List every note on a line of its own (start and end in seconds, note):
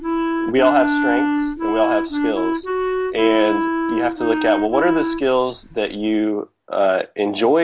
0.00 0.52 E4
0.56 1.56 D4
1.56 2.08 E4
2.08 2.33 D4
2.33 2.58 E4
2.63 3.13 F#4
3.13 4.15 E4
4.15 4.67 D#4
4.69 5.20 E4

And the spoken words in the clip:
we all have strengths and we all have skills. And you have to look at, well, what are the skills that you uh, enjoy